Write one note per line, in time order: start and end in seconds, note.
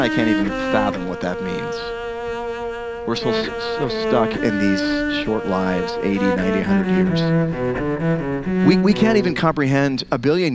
0.00 0.45 D#4
0.48 0.93 C4
0.96 3.21 A#3
3.21 3.43 A3
3.47 3.88 A#3
3.88 4.33 A3
4.37 5.25 D4
5.25 6.15 A#3
6.15 6.38 B3
6.40 6.63 A3
6.65 6.84 G3
6.84 7.06 F#3
7.08 7.52 E3
7.52 7.75 B2
7.78 8.00 D3
8.00 8.19 E3
8.19 8.42 C#3
8.45 8.90 F#3
8.90 9.35 B2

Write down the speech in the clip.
I can't even fathom what that means. We're so, so stuck in these short lives 80, 90, 100 years. We, we can't even comprehend a billion